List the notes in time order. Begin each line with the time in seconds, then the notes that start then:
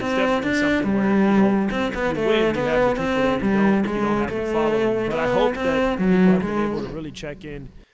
0.00 C4
0.43 D4
0.83 G3
1.71 C4
1.94 B3
2.15 A3
2.55 B3
2.96 C4
3.41 G3
3.86 G#3
4.29 A3
5.11 B3
5.55 C4
5.98 F#3
6.41 G#3